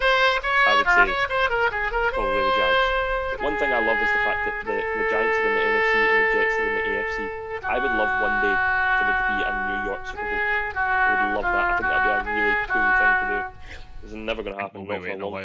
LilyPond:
\new Staff \with { instrumentName = "oboe" } { \time 4/4 \tempo 4 = 142 c''4 cis''4 f'8 cis''8 c''8 ais'8 | gis'8 ais'8 c''2. | gis'2. a'4~ | a'1~ |
a'2 fis'2~ | fis'1 | gis'4. fis'4. f'4 | fis'4 gis'4 fis'2 | }